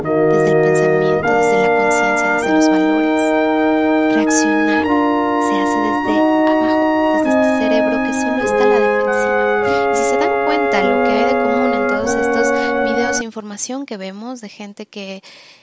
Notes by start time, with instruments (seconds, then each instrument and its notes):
0.00 tuba D#3, trombone A#3, horn F#4, trumpet D#5
1.22 tuba A#3, trombone D4, horn A#4, trumpet F5
2.41 trombone D#4, tuba D#4, trumpet G5
4.25 trumpet G#5
4.83 tuba D4, trombone F4, trumpet A#5
6.02 tuba D#4, trombone F#4, horn D#5
7.21 tuba C4, trombone D#4, trumpet G#5
8.39 trombone G#4, horn C5
8.45 tuba G#3
9.06 trumpet F#5
9.60 horn C#5, trumpet F5
9.66 tuba C#4
10.81 tuba B3
12.03 tuba A#3, trombone C#4, trumpet F#5